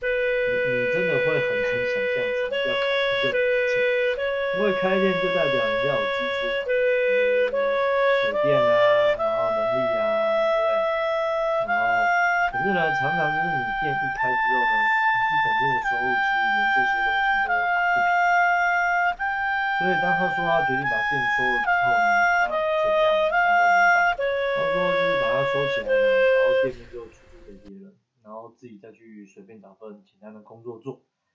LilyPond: \new Staff \with { instrumentName = "clarinet" } { \time 4/4 \tempo 4 = 72 b'2. cis''4 | b'4 cis''2. | b'4 cis''4 d''4 e''4~ | e''2 f''4 g''4~ |
g''4 a''2 g''4~ | g''4 f''2 g''4~ | g''4 gis''4 f''4 dis''4 | f''4 cis''2 c''4 | }